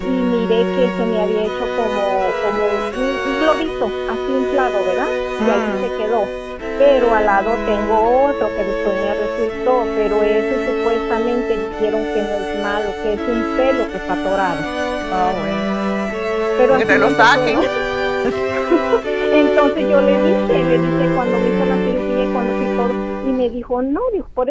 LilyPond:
<<
  \new Staff \with { instrumentName = "violin" } { \time 4/4 \tempo 4 = 82 cis''2 dis''4 e''4 | fis''4 dis''2.~ | dis''4 e''2 cis''4~ | cis''4 e''2. |
fis''2 e''4 fis''4~ | fis''4 e''2 fis''4 | g''4 e''4 d''4 b'4 | c''2 b'2 | }
  \new Staff \with { instrumentName = "violin" } { \time 4/4 ais'2 b'2 | cis''4 b'2.~ | b'4 a'4 b'4 a'4~ | a'1~ |
a'1 | d''2 cis''4 d''4~ | d''4 c''8 b'8 a'4 g'4~ | g'4 a'4 g'2 | }
  \new Staff \with { instrumentName = "viola" } { \time 4/4 fis'2. gis'4 | fis'1~ | fis'4 e'2.~ | e'4 cis'2. |
d'2 e'4 d'4~ | d'4 b'4 a'2 | g'2 fis'4 d'4 | e'4 d'2. | }
  \new Staff \with { instrumentName = "cello" } { \time 4/4 fis2 b4 ais8 gis8 | ais4 b2.~ | b4 c'4 gis4 a4~ | a1 |
d'2 cis'4 d'8 cis'8 | b8 a8 g4 a4 d4 | b4 c'4 d'4 g4 | e4 fis4 g2 | }
>>